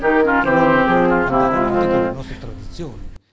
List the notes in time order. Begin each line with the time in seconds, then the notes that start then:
0.00 D#3 D#4 G4 A#4
0.22 C#4 F4
0.44 E3 C4 G4 C5
0.86 F3 G#4
1.09 F4
1.26 C3 A#3 E4 G4
1.50 G#3 F4
1.71 F2 C4